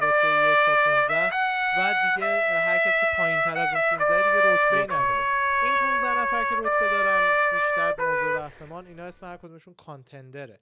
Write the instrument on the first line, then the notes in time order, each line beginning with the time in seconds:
trumpet
0.00 D5
1.08 E5
1.31 F#5
2.21 E5
3.55 F#5
3.74 E5
3.99 D5
4.89 C#5
6.64 D5
7.98 B4